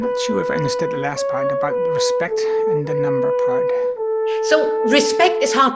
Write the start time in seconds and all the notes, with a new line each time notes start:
0.00 B4
1.13 C#5
1.68 B4
2.28 A4
2.84 B4
3.96 A4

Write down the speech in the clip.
not sure if I understood the last part about the respect and the number part. So respect is hard